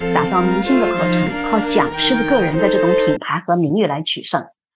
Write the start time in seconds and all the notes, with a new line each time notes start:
0.00 F3 C4 A4 F5
0.32 G3 A#4
0.64 A3 F4 C5
0.94 F3 D#4
1.28 A#3 D4 A#4
1.91 D#3 D#4 G5
2.52 D#4 A4 C5